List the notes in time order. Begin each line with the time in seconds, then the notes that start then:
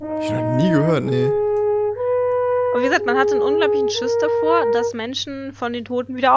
0.00 D#4
1.03 G#4
1.96 B4
2.96 G#4
3.94 A#4